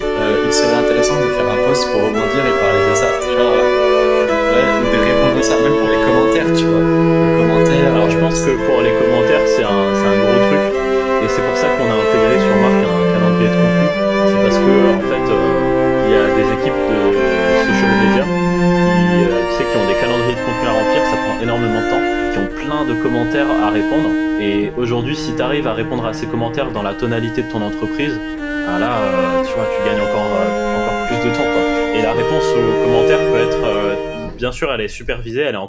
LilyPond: <<
  \new Staff \with { instrumentName = "violin" } { \time 4/4 \tempo 4 = 56 d''2 e''4 d''4 | e''8 d''8 cis''4 b'2 | c''4 d''4 e''2 | d''2 c''2 |
g''4 a''4 ais''4 a''4 | f''4 g''2.~ | g''1 | f''2 dis''2 | }
  \new Staff \with { instrumentName = "violin" } { \time 4/4 a'4 b'4 cis''4 b'4~ | b'4 a'4 gis'2 | a'4 b'4 c''2~ | c''4 b'4 g'2 |
c''8 ais'8 c''4 d''4 c''4 | ais'1~ | ais'2. c''4~ | c''4 ais'2. | }
  \new Staff \with { instrumentName = "viola" } { \time 4/4 fis'2 g'4 fis'4 | e'1~ | e'4 g'2 a'4~ | a'4 g'8 f'8 e'4. d'8 |
c'4 f'2 dis'4 | f'4 dis'2.~ | dis'1~ | dis'4 d'4 g'2 | }
  \new Staff \with { instrumentName = "cello" } { \time 4/4 d'4 b4 ais4 b8 a8 | gis4 a4 e2 | a4 g4 c'8 b8 a8 g8 | f4 g4 c4 c'8 ais8 |
a8 g8 f4 ais4 c'4 | d'4 dis'2 dis4~ | dis4 dis'4. d'8 c'8 ais8 | gis4 ais4 dis2 | }
>>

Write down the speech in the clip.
Euh, il serait intéressant de faire un post pour rebondir et parler de ça. Genre, euh, ouais, ou de répondre ça, même pour les commentaires, tu vois. Les commentaires. Alors, je pense que pour les commentaires, c'est un, c'est un gros truc. Et c'est pour ça qu'on a intégré sur Marc un calendrier de contenu. C'est parce que, en fait, il y a des équipes de social media qui, euh, tu sais, qui ont des calendriers de contenu à remplir, ça prend énormément de temps, qui ont plein de commentaires à répondre. Et aujourd'hui, si tu arrives à répondre à ces commentaires dans la tonalité de ton entreprise, ah là, euh, tu vois, tu gagnes encore euh, encore plus de temps, quoi. Et la réponse aux commentaires peut être, bien sûr, elle est supervisée, elle est en